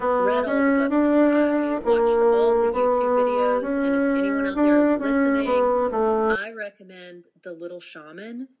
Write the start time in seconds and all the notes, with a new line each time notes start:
0.00 B3
0.45 C#4
0.89 D4
1.84 A#3
2.73 B3
3.61 C#4
4.55 D4
4.99 C#4
5.44 B3
5.91 A3